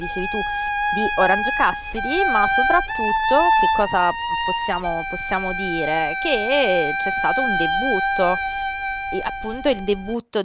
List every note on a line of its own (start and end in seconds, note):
0.00 1.94 G#5
1.95 2.88 G5
2.88 3.84 A5
3.84 4.80 A#5
4.83 10.14 G5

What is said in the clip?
dicevi tu, di Orange Cassidy, ma soprattutto che cosa possiamo, possiamo dire? Che c'è stato un debutto, appunto il debutto